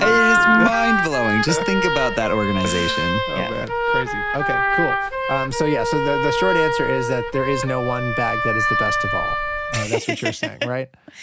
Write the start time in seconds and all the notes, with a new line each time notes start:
0.00 F4
0.71 G4
1.11 G#4
1.47 A#4
2.20 C5
3.68 A#4
4.05 G#4
4.38 G4
5.11 C5
5.51 A#4
7.32 C5
7.66 D5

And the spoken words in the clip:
it is mind blowing. Just think about that organization. Oh Yeah. man, crazy. Okay, cool. Um, so yeah, so the, the short answer is that there is no one bag that is the best of all. Uh, that's what you're saying, right?